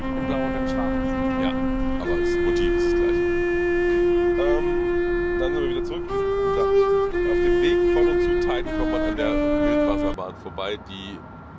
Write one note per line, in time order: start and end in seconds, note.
0.00 2.03 C4
2.04 6.08 F4
6.08 7.10 G4
7.11 8.64 F4
8.64 9.15 D#4
9.17 10.14 D4